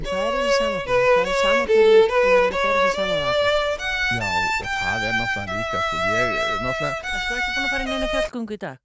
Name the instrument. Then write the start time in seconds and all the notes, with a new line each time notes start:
violin
0.04 C#5
0.86 B4
1.24 C#5
1.67 A4
2.08 B4
2.52 C#5
2.94 D5
3.78 F#5
4.20 A5
4.63 G5
5.47 E5
7.02 F#5
7.86 D#5